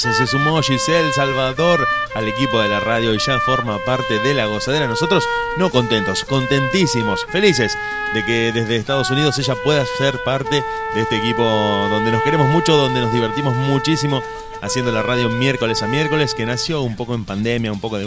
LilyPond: \new Staff \with { instrumentName = "oboe" } { \time 4/4 \tempo 4 = 115 a'8 d''8 c''2 d''4 | c''2 d''4 c''4~ | c''4 ais'2 a'4 | c''4 ais'4 gis'2~ |
gis'4 fis'4 b'2 | a'1~ | a'1 | b'2 a'2 | }